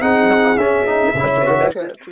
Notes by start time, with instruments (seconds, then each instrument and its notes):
0.00 tuba C4, trombone D#4, horn G#4, trumpet F#5
0.56 tuba C#4, trombone C#4, trumpet E5
0.85 trombone D#4
1.14 tuba C#3, trombone E4, horn C#5
1.45 trombone F#4